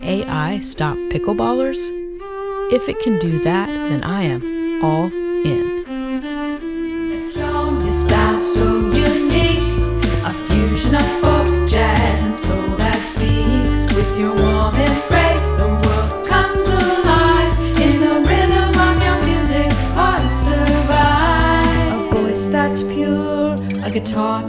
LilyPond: \new Staff \with { instrumentName = "viola" } { \time 4/4 \tempo 4 = 82 c'4 f'2 g'4 | a'8 f'8 d'8 g'16 f'16 e'4 f'4 | c'8 d'8 e'4 f'2~ | f'2 dis'4 f'4 |
dis'2 d'4 g'4 | gis'2 g'4 f'4 | e'4 f'8 e'8 d'4 c'4~ | c'4 b4 g2 | }